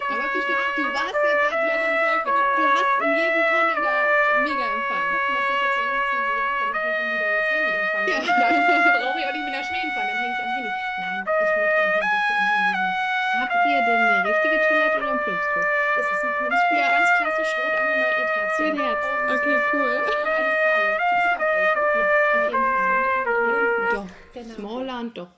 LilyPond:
\new Staff \with { instrumentName = "trumpet" } { \time 4/4 \tempo 4 = 80 cis''4. d''8 e''4 cis''4 | e''4 d''4 cis''2~ | cis''4 dis''2 f''4 | fis''2. dis''4 |
gis''4 fis''4 f''4 dis''4 | d''2 f''4 dis''4~ | dis''4 d''2 dis''4 | f''8 dis''8 d''4 c''4 ais'4 | }